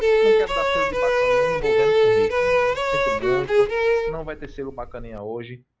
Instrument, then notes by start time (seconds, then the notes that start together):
violin
0.00 A4
0.47 C#5
0.92 B4
1.62 A4
2.30 B4
2.75 C#5
3.21 F#4
3.47 G#4
3.69 A#4